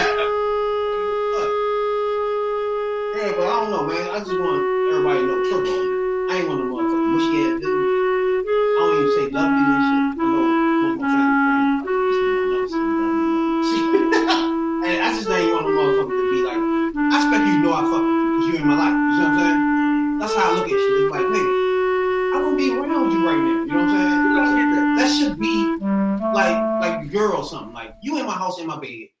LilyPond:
\new Staff \with { instrumentName = "clarinet" } { \time 4/4 \tempo 4 = 71 gis'1~ | gis'4 fis'2. | e'4 fis'4 gis'4 cis'4 | e'4 cis'4 fis'4 e'4~ |
e'2 a'8 g'8 fis'8 e'8 | d'4 e'4 d'2 | a'8 g'8 fis'2 e'4 | d'2 e'8 g8 a4 | }